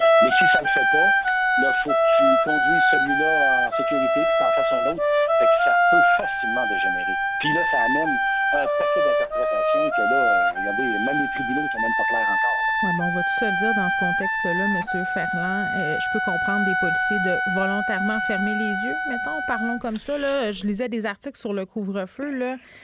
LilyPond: \new Staff \with { instrumentName = "clarinet" } { \time 4/4 \tempo 4 = 97 e''8 fis''8 g''4 fis''4 e''4 | fis''4 g''4 e''2 | d''8 e''8 f''4 g''2 | a''4 g''4 d''4 dis''4 |
f''4 g''2 a''4~ | a''4 g''2 a''4 | fis''1~ | fis''1 | }